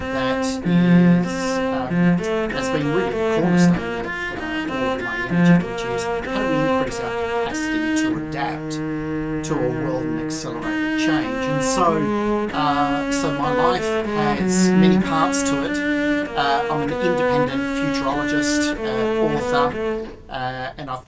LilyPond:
\new Staff \with { instrumentName = "cello" } { \time 4/4 \tempo 4 = 96 c'4 f4 c'4 f8 a8 | c'8 ais8 a8 f8 ais8 f'8 dis'8 c'8 | f'8 f8 ais4 c'4 ais4 | dis'4 dis2.~ |
dis4 dis'4 c'4 gis4 | cis'4. b8 a8 gis8 fis4 | cis'4 d'4 ais4 b4 | cis'4 d'4 a4 b8 a8 | }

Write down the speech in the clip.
that is. Um, has been really the cornerstone of uh, all of my energy, which is how do we increase our capacity to adapt to a world in accelerated change. And so, uh, so my life has many parts to it. Uh, I'm an independent futurologist, uh, author, uh, and I've